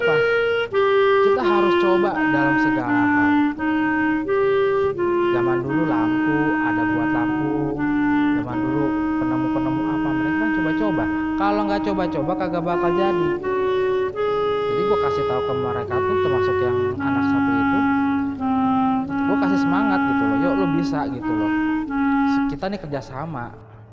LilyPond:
\new Staff \with { instrumentName = "clarinet" } { \time 4/4 \tempo 4 = 85 ais'4 g'4 f'4 dis'4 | d'4 dis'4 g'4 f'4 | dis'2. d'4 | dis'1~ |
dis'2 f'4 fis'4 | gis'2~ gis'8 fis'4. | cis'2 c'4 cis'4~ | cis'2 dis'4 cis'4 | }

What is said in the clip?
apa? Kita harus coba dalam segala hal. Zaman dulu lampu ada buat lampu, zaman dulu penemu-penemu apa mereka kan coba-coba. Kalau nggak coba-coba kagak bakal jadi. Jadi gue kasih tahu ke mereka tuh termasuk yang anak satu itu, gue kasih semangat gitu loh. Yuk lo bisa gitu loh. Kita nih kerjasama,